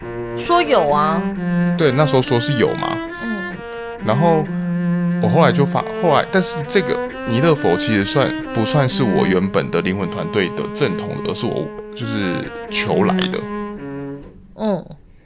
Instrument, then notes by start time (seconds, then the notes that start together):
cello
0.01 A#2
0.45 A#3
0.65 A3
0.91 G3
1.36 F3
1.79 C4
2.24 D4
2.65 E4
3.09 F4
3.55 A#3
4.00 G3
4.46 F3
5.79 A3
6.20 A#3
6.64 B3
7.12 C4
7.56 D4
8.01 D#4
8.44 C4
8.91 G3
9.36 G#3
12.01 C#4
12.20 C4
12.46 A#3
12.68 G#3
12.90 F#3
13.34 G#3
13.77 C#3